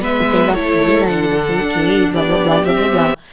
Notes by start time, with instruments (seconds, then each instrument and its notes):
0.00 cello G#3, viola B3, violin B4 E5
0.52 cello A3, viola E4, violin A4 C#5
1.07 cello D3, viola D4, violin F#5
1.62 cello D4
2.12 cello B3, violin G4 D5
2.64 cello C4, viola C4, violin E5
2.91 viola B3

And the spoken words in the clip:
e sendo afina e não sei o que, blá blá blá blá blá blá.